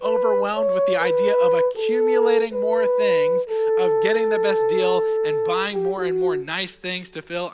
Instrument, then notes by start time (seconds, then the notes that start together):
horn
0.00 B4
0.53 C#5
0.99 B4
1.75 A4
2.51 B4
3.47 A4
5.71 G4
5.97 F#4